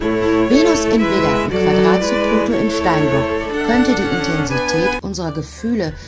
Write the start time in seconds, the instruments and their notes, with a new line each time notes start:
0.00 cello A2, viola A3, violin E4 C#5
0.49 cello A3, viola E4, violin A4
0.98 cello G#3, violin B4 E5
1.48 cello F#3, viola F#4, violin A4 D5
1.99 cello G#3, viola E4, violin B4
2.49 cello A3, violin A4 C#5
3.48 viola D4, cello D4, violin F#5
4.02 cello C#4
4.48 cello B3, violin B4 G#5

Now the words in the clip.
Venus in Widder im Quadrat zu Pluto in Steinbock könnte die Intensität unserer Gefühle